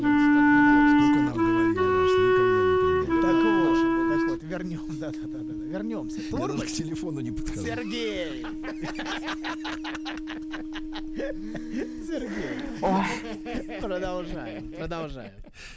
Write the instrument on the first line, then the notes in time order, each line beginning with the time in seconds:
clarinet
0.00 D4
1.34 E4
1.74 F#4
3.06 E4
4.37 D#4